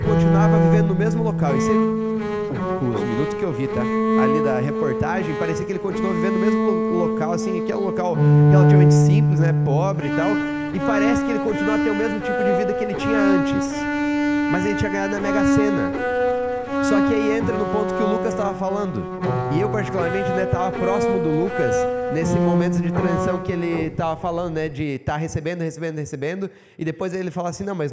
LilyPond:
\new Staff \with { instrumentName = "double bass" } { \time 4/4 \tempo 4 = 81 e2 a4 gis8 fis8 | gis4 a2 gis4 | a2. d4~ | d4. d'4 cis'4 d'8~ |
d'8 b4 cis'4 d'4.~ | d'8 cis'4 b4 cis'4 fis8~ | fis2 b,4 b4 | ais4 b4 f4 fis4 | }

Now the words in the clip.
continuava vivendo no mesmo local. E você, os minutos que eu vi, tá? Ali da reportagem, parecia que ele continuou vivendo no mesmo local, assim, que é um local relativamente simples, né? Pobre e tal. E parece que ele continua a ter o mesmo tipo de vida que ele tinha antes mas ele tinha ganhado na Mega Sena. Só que aí entra no ponto que o Lucas estava falando. E eu, particularmente, estava né, próximo do Lucas nesse momento de transição que ele estava falando, né, de estar tá recebendo, recebendo, recebendo, e depois ele fala assim: não, mas